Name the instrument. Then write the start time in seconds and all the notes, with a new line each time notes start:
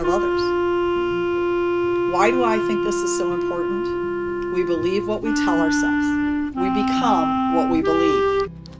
clarinet
0.01 F4
5.22 D4
6.53 C4
7.82 G4